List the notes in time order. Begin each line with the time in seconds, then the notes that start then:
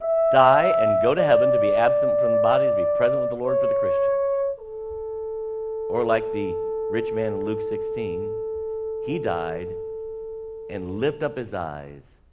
0.00 E5
1.16 D5
3.44 C#5
4.57 A4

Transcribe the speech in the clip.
die and go to heaven to be absent from the body, to be present with the Lord for the Christian. Or like the rich man in Luke 16, he died and lift up his eyes,